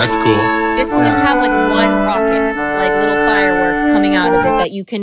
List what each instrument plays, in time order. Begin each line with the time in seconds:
0.00 bassoon A3, oboe C#5, flute A5
0.06 clarinet E4
0.86 bassoon D4, clarinet D4, oboe A4, flute F#5
1.09 bassoon C#4
1.27 bassoon B3, oboe B4
1.49 bassoon A3
1.68 bassoon G3, flute E5
2.12 bassoon A3, clarinet C#4, oboe A4
2.53 bassoon D3, clarinet D4, flute F#5
3.81 bassoon D4
4.21 bassoon A#3, oboe A#4, flute G5
4.42 bassoon A3, oboe C5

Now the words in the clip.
That's cool. This will Yeah. just have like one rocket, like little firework coming out of it that you can